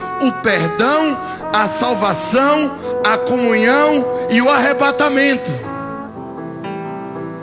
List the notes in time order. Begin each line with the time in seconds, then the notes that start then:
0.00 F#4
0.47 G#4
0.92 F#4
1.41 D#4
2.36 C#4
2.81 B3
5.63 C#4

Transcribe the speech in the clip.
o perdão, a salvação, a comunhão e o arrebatamento.